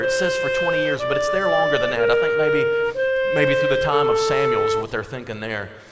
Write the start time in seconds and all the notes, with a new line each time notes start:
0.00 C5
0.98 D5
1.95 A#4
2.94 C5
3.90 A4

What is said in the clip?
It says for 20 years, but it's there longer than that. I think maybe, maybe through the time of Samuel's what they're thinking there.